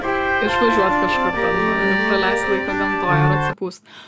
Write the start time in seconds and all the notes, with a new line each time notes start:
0.00 E4 G4 C5 G5
0.45 F4 A5
0.67 E4
0.87 D4 D5
1.11 C4
1.33 A#3 G4 A#5
1.57 A3
1.79 G3
1.98 A3
2.21 A#3
2.44 C4
2.65 D4 A5
3.08 D3 F#4
3.31 C5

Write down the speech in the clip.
išvažiuot kažkur ten praleist laiko gamtoj ar atsipūst